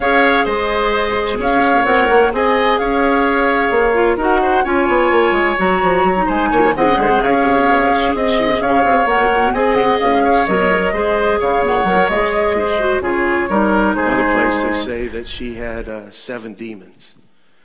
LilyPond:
<<
  \new Staff \with { instrumentName = "flute" } { \time 4/4 \tempo 4 = 129 f''4 dis''2 f''4 | fis''4 gis''4 f''2~ | f''4 fis''4 gis''2 | ais''4. gis''4 fis''4 f''8~ |
f''4. dis''4 f''4 fis''8~ | fis''8 gis''8 fis''8 f''4 dis''4.~ | dis''8 f''8 fis''4 dis''2 | cis''2 c''2 | }
  \new Staff \with { instrumentName = "oboe" } { \time 4/4 cis''4 c''2 cis''4~ | cis''4 dis''4 cis''2~ | cis''4 ais'8 c''8 cis''2~ | cis''4. c''8 cis''8 dis''8 c''8 cis''8~ |
cis''4. dis''4 cis''4.~ | cis''8 dis''4. cis''4. c''8~ | c''8 cis''2~ cis''8 c''4 | gis'4 ais'4 gis'2 | }
  \new Staff \with { instrumentName = "clarinet" } { \time 4/4 gis'1 | ais'4 gis'2.~ | gis'8 f'8 fis'4 f'2 | fis'4~ fis'16 dis'4~ dis'16 gis'4.~ |
gis'2.~ gis'8 ais'8~ | ais'8 gis'2 ais'4 gis'8~ | gis'4. ais'8 gis'4. fis'8 | f'4 dis'2. | }
  \new Staff \with { instrumentName = "bassoon" } { \time 4/4 cis'4 gis2 cis'4 | c'8 ais8 c'4 cis'2 | ais4 dis'4 cis'8 b8 ais8 gis8 | fis8 f8 fis8 gis8 ais8 c'8 gis8 cis'8~ |
cis'4. c'4 cis'8 c'8 ais8~ | ais8 c'4 cis'4 fis4 gis8~ | gis8 cis4 fis8 gis2 | cis4 g4 gis2 | }
>>